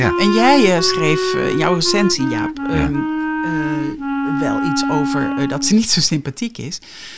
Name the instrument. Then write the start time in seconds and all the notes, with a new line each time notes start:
clarinet
0.00 F4
0.73 F#4
1.81 F4
2.15 D#4
2.54 C#4
2.90 D#4
3.96 C#4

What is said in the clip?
Ja. En jij eh, schreef eh, in jouw recensie, Jaap, ehm, eh, wel iets over dat ze niet zo sympathiek is.